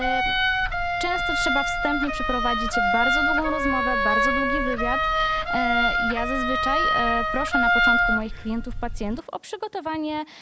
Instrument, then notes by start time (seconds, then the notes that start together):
oboe
0.00 F#5
0.70 F5
2.07 D#5
2.71 F5
3.43 C#5
4.77 D#5
5.45 F5
6.15 D#5
7.51 F5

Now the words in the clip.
Często trzeba wstępnie przeprowadzić bardzo długą rozmowę, bardzo długi wywiad. E, Ja zazwyczaj e, proszę na początku moich klientów, pacjentów o przygotowanie